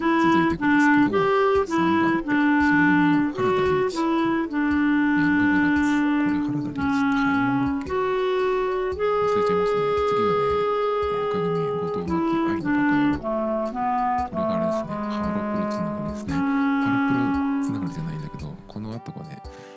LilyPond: \new Staff \with { instrumentName = "clarinet" } { \time 4/4 \tempo 4 = 107 e'4 d'4 g'4 e'4 | d'2 fis'4 e'4 | d'1 | cis'2 fis'2 |
gis'1~ | gis'4. e'4 d'4 a8~ | a8 b4 a4 gis4.~ | gis4 cis'2. | }